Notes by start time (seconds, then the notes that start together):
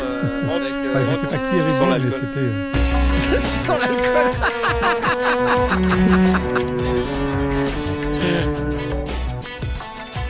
0.00 C#4
1.32 C4
1.97 C#4
3.67 B3
4.35 A#3
5.04 B3
5.69 F#3
6.36 B2
7.04 C#3
7.74 D3